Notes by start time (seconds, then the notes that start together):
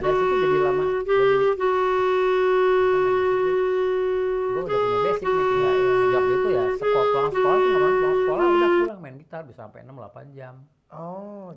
0.01 F#4
1.05 G4
1.56 F#4
4.66 G#4
5.22 F#4
6.79 G#4
7.31 F#4
8.35 F4